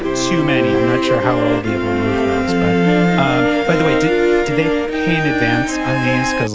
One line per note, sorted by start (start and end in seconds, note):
0.00 0.80 C3
0.00 1.21 E4
0.00 1.64 G4
0.00 1.63 C5
0.80 1.20 C4
1.21 1.62 A#3
1.21 1.62 D4
1.62 2.43 A3
1.62 2.85 C4
1.62 2.04 F4
1.62 4.87 F5
2.04 2.44 G4
2.46 3.26 F3
2.46 3.24 A4
2.85 3.05 D4
3.07 3.24 D#4
3.24 3.65 A#3
3.24 3.65 D4
3.24 5.67 A#4
3.65 4.03 C4
3.65 4.07 D#4
4.03 4.44 D4
4.03 4.47 F4
4.47 4.88 A#3
4.47 4.87 D4
4.87 6.47 D#4
4.87 5.27 D#4
4.87 5.71 G5
5.27 5.66 D4
5.66 6.47 C4
5.66 6.47 C5
5.66 6.47 G#5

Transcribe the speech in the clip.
too many. I'm not sure how well we'll be able to move those. But um, by the way, did did they pay in advance on these? Because